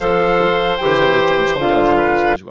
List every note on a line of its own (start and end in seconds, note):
0.00 0.79 F3
0.00 0.79 A4
0.00 1.96 C5
0.00 0.76 F5
0.76 1.58 E3
0.76 1.58 G4
0.76 1.55 G5
1.58 2.36 D3
1.58 2.36 F4
1.58 2.36 F5
1.97 2.36 B4